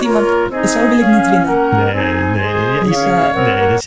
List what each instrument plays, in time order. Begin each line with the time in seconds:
0.00 bassoon A#3, clarinet F4, oboe A#4, flute C#5
0.49 bassoon C4, clarinet D#4, oboe G#4, flute D#5
0.97 clarinet C#4, bassoon C#4, flute F5
1.44 bassoon A#3, oboe A#4, flute F#5
1.91 bassoon C4, clarinet D#4, oboe G#4, flute G#5
2.37 bassoon G#3, clarinet G#4, oboe C5
2.87 bassoon C#4, oboe C#5, flute F5
3.32 bassoon C4, clarinet A#4, flute F#5
3.58 bassoon A#3